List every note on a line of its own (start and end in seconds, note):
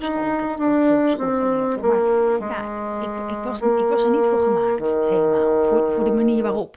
0.00 0.58 D#4
0.58 1.18 D4
1.18 1.78 C4
1.82 2.39 A#3
2.39 3.59 G#3
3.60 4.78 A#3
4.78 6.58 D#3